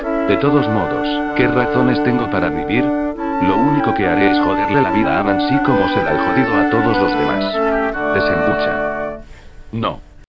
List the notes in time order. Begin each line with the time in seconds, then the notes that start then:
0.00 C#4 E4 A4 E5
0.42 D4 F#5
1.26 D3
2.74 D4
3.14 C#4 E4 A5
3.37 D4
3.55 E4
3.79 G5
3.97 D4 F#5
4.41 A5
4.82 C#4 E4
5.02 G5
5.21 D4 F#5
5.51 C#4
5.64 B3 B4 G5
6.05 C#4 E4 A4
6.48 D4 F#5
6.69 C#4
6.88 B3 B4
7.11 A3
7.29 G3 E5
7.51 A3 C#4 A4
7.71 G4
7.92 D3 F#4 D5
7.99 A3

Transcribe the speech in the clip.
De todos modos, ¿qué razones tengo para vivir? Lo único que haré es joderle la vida a Nancy como se la he jodido a todos los demás. Desembucha. No.